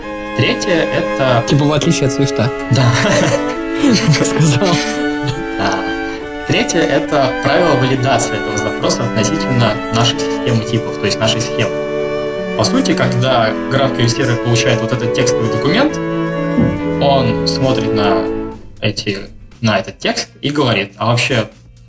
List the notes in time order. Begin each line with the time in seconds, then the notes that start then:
0.00 G#3 D#4 C5 G#5
1.77 C#4 G#4 E5
2.67 A3 A4
3.10 B3 D4
3.54 C#4 E4
4.00 A3 C#4
4.42 D4 F#5
5.29 C#4 G5
5.35 E4
6.19 D4 F#5
7.06 B3 B4 G5
7.95 A3 F#4 F#5
8.82 G3 B4 E5
9.71 A3 C#4 A4
10.16 D5
10.57 D3 A3 F#4
12.36 F#3
13.23 G#3 B3 E4
14.13 A3 C#5
15.00 D3 F#4 B4
15.43 C#5
15.66 D5
15.88 E3 E4 C#5
16.34 D4
16.79 E2 G#3 B4
17.24 C#4
17.67 A2 E3 A4